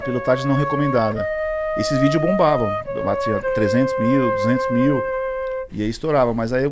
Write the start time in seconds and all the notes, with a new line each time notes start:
0.00 C#5
1.14 D#5
2.85 C#5
3.42 C5